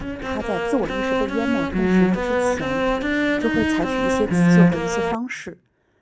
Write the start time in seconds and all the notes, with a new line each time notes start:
0.00 C#4
0.22 C4
0.40 A#3
0.88 C4
1.29 C#4
1.73 F#3
2.14 B3
2.59 C4
3.01 D4
3.41 D#4
3.82 C4
4.30 F3
4.72 A#3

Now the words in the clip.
他在自我意识被淹没吞噬的之前，就会采取一些自救的一些方式，